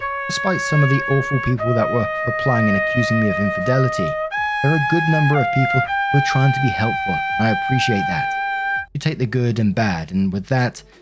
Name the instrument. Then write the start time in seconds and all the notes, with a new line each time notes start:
trumpet
0.00 C#5
1.58 D#5
4.30 G#5
5.34 F5
5.87 G5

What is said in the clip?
Despite some of the awful people that were replying and accusing me of infidelity, there are a good number of people who are trying to be helpful, and I appreciate that. You take the good and bad, and with that,